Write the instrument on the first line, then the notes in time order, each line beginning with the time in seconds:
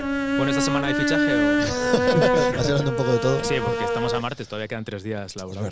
cello
0.00 C#4
0.84 D4
1.67 B3
2.55 A#3